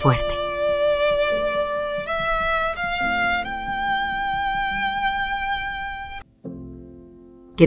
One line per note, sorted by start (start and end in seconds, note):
0.00 2.06 D5
2.06 2.75 E5
2.76 3.44 F5
3.44 6.20 G5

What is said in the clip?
fuerte. Que